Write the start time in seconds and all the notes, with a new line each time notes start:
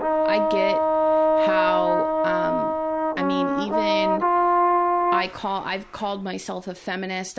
0.00 D#4
3.15 C#4
3.70 D#4
4.20 F4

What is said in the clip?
I get how um I mean even I call I've called myself a feminist.